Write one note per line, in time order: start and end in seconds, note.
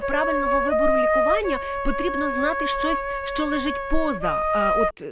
0.00 0.69 C#5
0.69 1.39 D#5
1.43 4.20 C#5
4.20 4.90 D#5